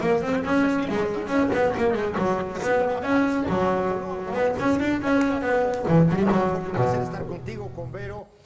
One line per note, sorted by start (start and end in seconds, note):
0.00 0.21 A#3
0.21 0.43 C4
0.44 0.87 C#4
0.88 1.27 G#3
1.27 1.49 C#4
1.53 1.74 B3
1.77 1.93 A#3
1.93 2.15 G#3
2.17 2.61 F#3
2.61 3.02 B3
3.02 3.46 C#4
3.48 4.33 F#3
4.33 4.55 B3
4.59 4.79 C#4
4.79 5.01 D4
5.01 5.41 C#4
5.41 5.85 B3
5.88 6.09 E3
6.10 6.17 F#3
6.17 6.27 G3
6.32 6.75 F#3
6.75 7.19 B2